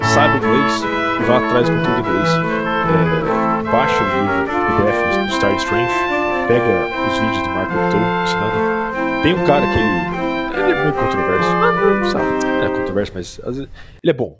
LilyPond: <<
  \new Staff \with { instrumentName = "oboe" } { \time 4/4 \tempo 4 = 148 a'4 cis''4 e''4 cis''4 | b'4 e''4 c''4 b'4 | a'4 e''2 d''4 | g''2 a''2 |
g''2. f''4~ | f''2 g''4 a''4~ | a''4 g''4 f''4 dis''8 d''8~ | d''2 c''2 | }
  \new Staff \with { instrumentName = "trumpet" } { \time 4/4 e'4 a'4 b'4. a'8 | gis'8 a'8 b'4. a'4 gis'8 | e'4 c''4. ais'8 a'4 | d''4 c''2 d''4~ |
d''4 c''2.~ | c''1~ | c''2 d''4 c''4~ | c''4 b'4 g'2 | }
  \new Staff \with { instrumentName = "saxophone" } { \time 4/4 cis'4 e'2.~ | e'1 | c'4 a'4 g'4 f'4~ | f'4 e'4 f'2~ |
f'4 e'2 a'4~ | a'2 e'4 f'4~ | f'4 e'4 d'8 g'4. | gis'4 g'8 f'8 dis'2 | }
  \new Staff \with { instrumentName = "double bass" } { \time 4/4 a,4 a4 gis4 a4 | e8 fis8 gis8 e8 a4 e4 | a4. b8 c'8 cis'8 d'8 a8 | ais8 g8 c'4 f'8 e'8 d'8 c'8 |
ais4 c'2 f4~ | f4 a4 c'4 f8 g8 | a8 f8 c'4 b4 c'4 | f4 g4 c'2 | }
>>